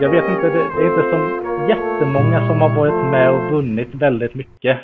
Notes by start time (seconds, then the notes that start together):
0.00 A#3 C#4 G4 D#5
0.38 C#5
0.69 A3 C4 F4 C5
1.41 A#3 C#5
1.79 A3
2.13 A#2 G3 E4
2.83 F3 A3 F4 C5